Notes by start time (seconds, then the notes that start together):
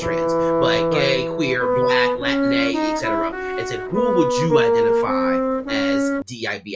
0.00 E3
1.58 B3
2.20 C#4
2.72 D#4
3.02 E4
3.31 F#4
3.93 B3
4.48 A#3
5.05 C4
5.65 C#4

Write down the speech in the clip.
trans, but gay, right. queer, black, Latina, etc. And said, who would you identify as DIB